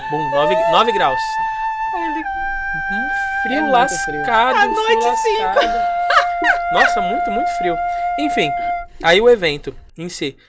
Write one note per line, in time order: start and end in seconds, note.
0.00 2.22 A5
2.22 4.44 G5
4.45 5.54 A5
5.54 8.87 F5